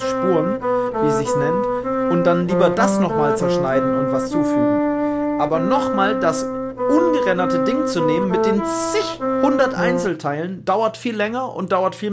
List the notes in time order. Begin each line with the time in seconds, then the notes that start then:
0.00 C4
0.60 B3
0.92 A3
1.24 B3
1.83 C4
2.47 F3
2.77 G3
3.07 A3
3.38 F3
3.69 C4
4.29 D4
5.51 C4
6.76 B3
7.35 C4
7.96 B3
8.28 A3
8.55 E4
9.19 C4
9.75 F3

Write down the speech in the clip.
Spuren, wie es sich nennt, und dann lieber das nochmal zerschneiden und was zufügen. Aber nochmal das ungerenderte Ding zu nehmen mit den zig hundert Einzelteilen dauert viel länger und dauert viel